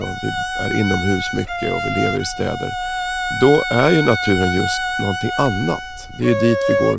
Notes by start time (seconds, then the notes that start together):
0.00 F#5
1.47 F5
2.19 F#5
6.23 C#5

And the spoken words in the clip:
och vi är inomhus mycket och vi lever i städer, då är ju naturen just någonting annat. Det är ju dit vi går